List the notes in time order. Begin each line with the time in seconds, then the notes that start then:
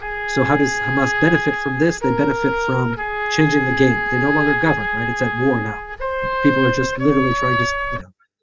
0.00 G#4
2.01 A#4
2.97 G#4
5.99 C5
6.99 C#5